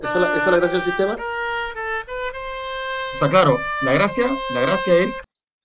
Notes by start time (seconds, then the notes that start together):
0.02 D4
0.59 G4
1.17 A#4
1.74 A4
2.07 B4
2.32 C5
3.47 D5
4.06 C5